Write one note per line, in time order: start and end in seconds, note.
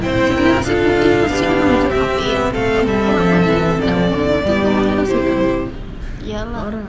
0.00 0.63 C4
0.00 0.63 E4
0.00 0.33 C5
0.00 0.64 G5
0.35 0.66 A#4
0.63 1.26 D4
0.63 1.27 F4
0.63 1.30 A4
0.63 1.90 F5
1.28 1.91 B3
1.28 1.91 D4
1.28 2.52 G4
1.90 4.45 C4
1.90 2.22 C4
1.90 2.53 E5
2.22 2.54 B3
2.52 2.86 A3
2.52 4.41 A4
2.52 2.85 F5
2.86 3.17 G3
2.86 3.80 E5
3.17 3.47 F3
3.47 3.79 E3
3.80 4.11 F3
3.80 5.07 D5
4.11 4.43 D3
4.44 5.07 G3
4.44 5.07 B3
4.44 5.70 G4
5.07 5.71 C3
5.07 5.71 E4
5.07 5.70 C5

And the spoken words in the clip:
sikil resik putih resik ngono lho cok api ya. Ora mati nek wong ngono iki mesti ngomongnya resikan. Iyalah Orang.